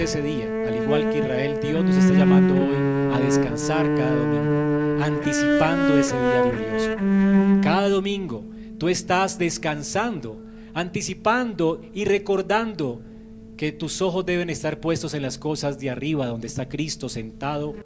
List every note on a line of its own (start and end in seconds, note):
0.00 1.74 A3
1.74 2.60 F#3
2.60 3.47 C#3
3.48 5.22 D3
5.23 5.66 D4
5.66 6.09 C#4
6.09 6.53 B3
6.55 6.96 A3
6.96 7.83 G3
7.83 17.82 A3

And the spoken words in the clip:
ese día, al igual que Israel, Dios nos está llamando hoy a descansar cada domingo, anticipando ese día glorioso. Cada domingo tú estás descansando, anticipando y recordando que tus ojos deben estar puestos en las cosas de arriba, donde está Cristo sentado